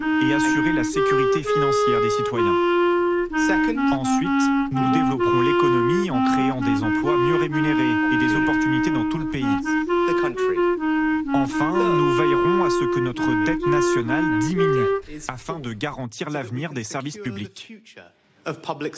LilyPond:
\new Staff \with { instrumentName = "clarinet" } { \time 4/4 \tempo 4 = 128 dis'2 g'4 gis'4~ | gis'4 f'2 dis'4 | cis'8 c'8 cis'4 c'4 f'4~ | f'4 c'4 cis'8 dis'8 f'4 |
dis'1 | cis'8 dis'8 f'4 fis'8 f'8 dis'4 | cis'8 dis'8 f'2. | dis'4 f'4 dis'4 g'4 | }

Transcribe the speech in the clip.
et assurer la sécurité financière des citoyens. Ensuite, nous développerons l'économie en créant des emplois mieux rémunérés et des opportunités dans tout le pays. Enfin, nous veillerons à ce que notre dette nationale diminue afin de garantir l'avenir des services publics.